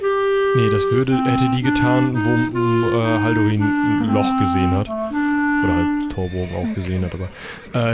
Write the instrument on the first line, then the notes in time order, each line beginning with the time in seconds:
clarinet
0.00 G4
1.07 C4
1.60 D4
2.11 D#4
2.51 F4
3.00 D#4
3.57 D4
4.04 C4
4.85 A3
5.10 D4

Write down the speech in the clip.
Nee, das würde, hätte die getan, wo äh, Haldorin ein Ah. Loch gesehen hat. Oder halt Torbogen auch gesehen hat, aber.